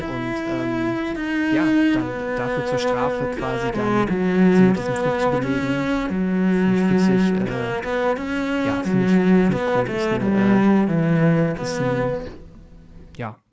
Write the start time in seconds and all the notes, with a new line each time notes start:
0.00 E4
1.16 D#4
2.00 B3
3.39 A#3
3.73 G#3
4.09 F#3
4.75 B3
5.42 C#4
6.10 F#3
7.49 A#3
7.83 B3
8.16 C#4
8.84 F#3
9.52 B3
9.87 A3
10.20 G3
10.87 E3
11.57 B3